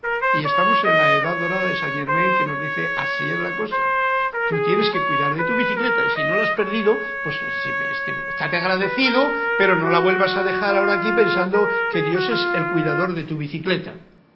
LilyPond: \new Staff \with { instrumentName = "trumpet" } { \time 4/4 \tempo 4 = 146 ais'8 c''8 cis''4 dis''4 cis''4~ | cis''4 c''4 cis''2~ | cis''4 c''4. ais'8 gis'4 | cis''4 b'4 ais'4 dis''4 |
cis''1~ | cis''4. b'8 ais'2 | fis'2 f'2 | ais'4 gis'8 fis'8 f'2 | }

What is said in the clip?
Y estamos en la edad dorada de Saint Germain que nos dice, así es la cosa. Tú tienes que cuidar de tu bicicleta y si no la has perdido, pues este, estate agradecido, pero no la vuelvas a dejar ahora aquí pensando que Dios es el cuidador de tu bicicleta.